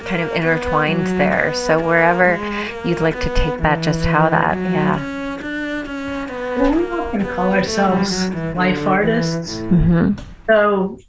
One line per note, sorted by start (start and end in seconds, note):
0.00 0.42 A#3
0.42 0.87 B3
0.87 1.32 F#3
1.33 1.78 B3
1.79 2.25 A#3
2.25 2.66 G#3
2.66 3.11 A#3
3.13 3.58 B3
3.58 4.48 E3
4.50 4.94 F#3
4.94 5.39 C#4
5.41 5.85 D4
5.85 6.28 C#4
6.28 6.73 B3
6.74 7.19 A#3
7.22 7.66 B3
7.66 7.89 A3
7.89 8.09 G3
8.09 8.32 F#3
8.33 8.55 E3
8.55 9.00 D3
9.00 9.45 E3
9.46 9.91 A2